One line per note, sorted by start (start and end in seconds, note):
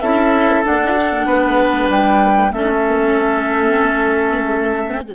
0.00 0.64 C#4
0.00 0.64 E4
0.00 1.26 A4
0.00 0.62 E5
0.64 2.52 D4
0.64 1.25 D4
0.64 1.90 F#5
1.25 1.88 B3
1.25 2.51 B4
1.89 2.51 G3
1.89 2.52 G5
2.52 5.01 A3
2.52 5.01 C#4
2.52 5.01 A4
2.52 5.01 E5